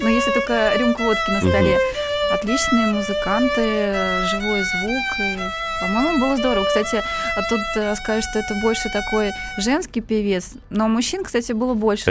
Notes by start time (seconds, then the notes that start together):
0.00 C#5
0.47 D5
0.97 E5
1.44 C5
1.94 D5
2.47 E5
2.92 D5
3.93 E5
4.40 F#5
4.87 G5
5.37 E5
6.36 D5
6.82 E5
7.81 F#5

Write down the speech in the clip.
Но если только рюмка водки на столе. Угу. Отличные музыканты, живой звук и по-моему, было здорово. Кстати, а тут э, скажешь, что это больше такой женский певец, но мужчин, кстати, было больше.